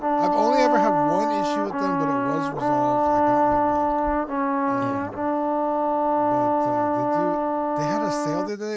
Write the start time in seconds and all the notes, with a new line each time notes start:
0.00 D4
1.71 C#4
2.59 D4
4.27 C#4
5.12 D4